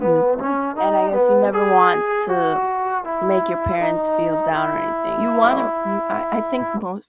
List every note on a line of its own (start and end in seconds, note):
0.00 0.38 B3
0.38 0.76 C#4
0.76 1.12 D#4
1.12 1.49 B3
1.53 2.28 G#4
2.28 3.04 F#4
3.04 3.79 E4
3.79 4.53 D#4
4.53 6.81 E4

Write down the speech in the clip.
uniform. And I guess you never want to make your parents feel down or anything. You want to, you, I, I think most